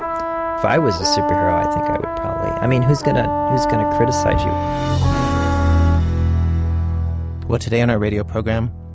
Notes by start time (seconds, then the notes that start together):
0.00 E4
1.00 D4
2.00 E4
3.00 D4
5.03 C#4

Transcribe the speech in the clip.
If I was a superhero, I think I would probably. I mean, who's gonna who's gonna criticize you? Well, today on our radio program,